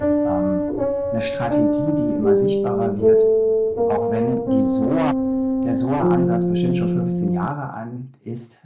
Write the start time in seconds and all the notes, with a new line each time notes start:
0.00 D4
0.77 C#4
1.49 D4
2.22 G3
3.00 A3
3.77 A#3
4.46 C4
6.00 F3